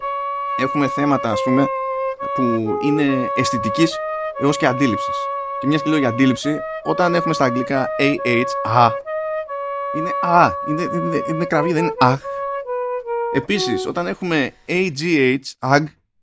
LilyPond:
\new Staff \with { instrumentName = "saxophone" } { \time 4/4 \tempo 4 = 138 cis''2. c''4~ | c''4 cis''4 gis'4 cis''4~ | cis''4 dis''4 cis''2~ | cis''2~ cis''8. dis''4 cis''16~ |
cis''4.~ cis''16 dis''4 cis''4~ cis''16~ | cis''8. dis''4 cis''2~ cis''16~ | cis''2~ cis''8 b'8 a'8 b'8 | cis''4 b'4 ais'4 fis'4 | }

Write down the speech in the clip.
έχουμε θέματα, ας πούμε, που είναι αισθητικής έως και αντίληψης. Και μιας και λέω για αντίληψη, όταν έχουμε στα αγγλικά AH, α, είναι α, είναι, είναι, είναι κραυγή, δεν είναι αχ. Επίσης, όταν έχουμε AGH, AG,